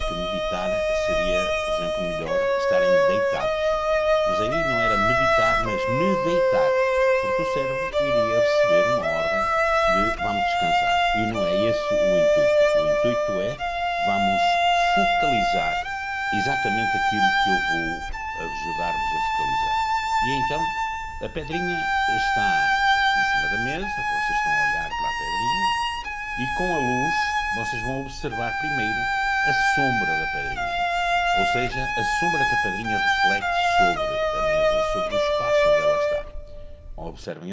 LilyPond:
\new Staff \with { instrumentName = "violin" } { \time 4/4 \tempo 4 = 53 dis''2 cis''4 dis''4 | e''4 c''2 d''4 | e''4 f''4 d''2 | f''2 g''2 |
a''2. g''4~ | g''4 gis''4 ais''4 gis''4~ | gis''4 g''2 f''4 | gis''4 g''8 f''8 dis''4 d''4 | }